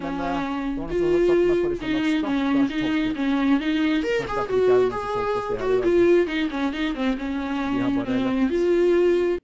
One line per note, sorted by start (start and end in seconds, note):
0.00 0.86 C#4
0.90 1.79 F4
1.81 2.23 D#4
2.23 2.68 C#4
2.69 3.14 D#4
3.15 3.60 C#4
3.60 4.03 D#4
4.03 4.25 A#4
4.28 4.48 G#4
4.48 4.90 F#4
4.90 5.57 G#4
5.59 5.81 F#4
5.83 6.27 F4
6.27 6.49 D#4
6.50 6.72 C#4
6.72 6.94 D#4
6.94 7.17 C4
7.18 8.04 C#4
8.04 8.49 C4
8.49 9.38 F4